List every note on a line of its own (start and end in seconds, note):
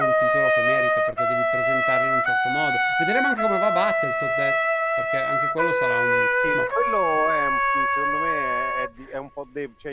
0.00 1.11 D#5
1.16 2.25 E5
2.25 3.36 F#5
3.36 5.57 E5
5.57 6.68 B4
6.70 8.92 C#5